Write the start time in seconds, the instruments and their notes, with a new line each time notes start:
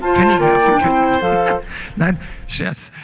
0.00 bassoon F4, clarinet F4, oboe C5, flute A5
0.38 bassoon A#3, oboe D5, flute G5
0.62 clarinet E4
0.71 clarinet D4
0.80 bassoon C4, clarinet E4, oboe C5
1.20 bassoon F3, clarinet A4, flute F5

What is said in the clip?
Pfennig wäre viel Geld wert. Nein, Scherz.